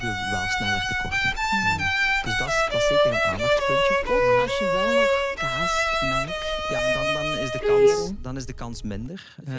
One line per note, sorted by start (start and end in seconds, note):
0.00 1.11 F#5
1.11 1.33 G5
1.36 1.78 A5
1.78 2.23 G5
2.26 2.47 F#5
2.47 2.69 E5
2.70 3.11 D5
3.11 3.34 E5
3.38 3.59 D5
3.59 4.03 C#5
4.05 4.47 B4
4.47 5.36 C#5
5.37 6.26 E5
6.27 7.61 D#5
7.62 8.07 G#4